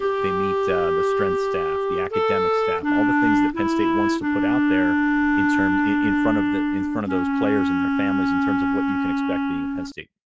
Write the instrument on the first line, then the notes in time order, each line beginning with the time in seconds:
clarinet
0.00 G4
2.10 A4
2.81 D4
3.53 E4
4.19 D4
7.06 C#4